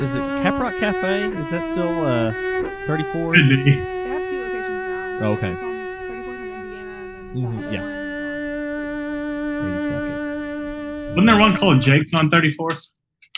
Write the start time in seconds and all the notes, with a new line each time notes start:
0.00 C#4
0.64 F#4
1.33 E4
2.29 F#4
2.66 G4
3.30 F#4
7.58 D4